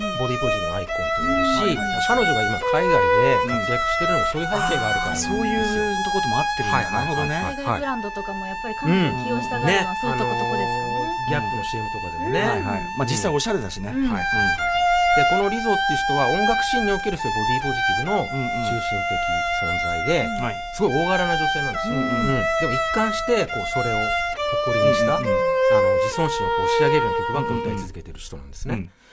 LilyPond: \new Staff \with { instrumentName = "violin" } { \time 4/4 \tempo 4 = 69 dis''4 e''4 fis''4 b'4 | e''4 fis''4 gis''2~ | gis''4 a''2.~ | a''1~ |
a''16 g''8 f''4 g''2 a''16~ | a''16 g''8 f''2.~ f''16 | g''4 e''2 f''4 | d''4 c''4 ais'2 | }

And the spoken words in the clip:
ボディポジティブのアイコンと言えるし、うんはいはい確かに。彼女が今海外で活躍してるのもそういう背景があるから。なん。ですよ、そういうとことも合ってるんだ。はいはいはい。なるほどね。海外ブランドとかもやっぱり彼女を起用したがるのはそういうとことこですかね。あのーギャップの CM とかでもね、はいはい。まあ実際おしゃれだしね。はいはいはいはい。で、このリゾっていう人は音楽シーンにおけるそういうボディポジティブのうんうん。中心的存在で、はい。すごい大柄な女性なんですよ。うん。でも一貫して、こう、それを誇りにした、うんうんあの、自尊心をこう仕上げるような曲ばっか歌い続けてる人なんですね。うん。